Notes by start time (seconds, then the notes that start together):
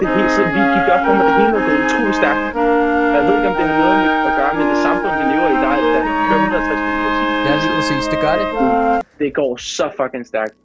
0.00 C4 D#4 G#4 D#5
0.50 C#4 F5
1.02 A#3 A#4 G5
1.50 C4 D#4 G#4 G#5
2.01 G#3 C5
2.52 A#3 D4 A#4 F5
3.53 D#4 G5
4.53 D4 F4 G#5
5.01 D#4 G5
5.50 C4 C5
5.67 G#5
5.79 A#3
6.02 G#3 C#5 A#5
6.27 G3
6.50 G#3 C5 G#5
8.02 D#5
8.50 A3 F5
8.57 C4